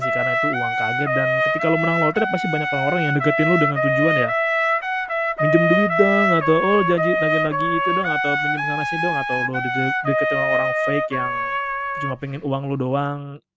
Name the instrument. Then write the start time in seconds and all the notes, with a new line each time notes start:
trumpet
0.00 E5
0.53 F#5
1.06 D#5
1.59 E5
2.14 F#5
3.19 E5
3.74 D#5
4.27 E5
4.81 F#5
5.09 E5
5.37 D#5
5.89 E5
6.41 C#5
6.96 D#5
7.51 C#5
8.04 F#5
8.56 G#5
9.52 F#5
10.04 D#5
11.10 C#5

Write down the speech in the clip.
sih karena itu uang kaget. Dan ketika lu menang lotre pasti banyak orang-orang yang deketin lu dengan tujuan ya, "Minjem duit dong," atau, "Oh janji nagih-nagih itu dong," atau, "Pinjam sana sini dong," atau lu deketin orang-orang fake yang cuma pengen uang lu doang,